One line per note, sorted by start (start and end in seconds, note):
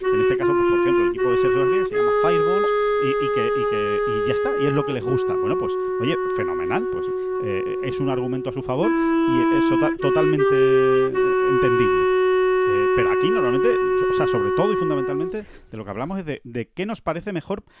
0.00 0.38 F#4
0.38 1.14 F4
1.14 1.90 F#4
1.90 4.98 G#4
4.98 8.80 F#4
8.80 9.95 E4
9.99 10.35 F#4
10.35 11.11 G4
11.11 15.34 F#4